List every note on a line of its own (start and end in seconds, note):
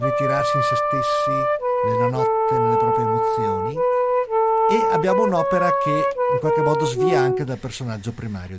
0.00 1.59 D5
1.59 2.12 B4
2.13 3.73 A4
3.73 4.26 B4
4.26 5.05 A4
5.05 5.31 B4
5.34 6.14 C#5
6.14 6.40 B4
6.40 6.92 A#4
6.92 7.46 F#4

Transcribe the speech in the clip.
ritirarsi in se stessi nella notte, nelle proprie emozioni. E abbiamo un'opera che in qualche modo svia anche dal personaggio primario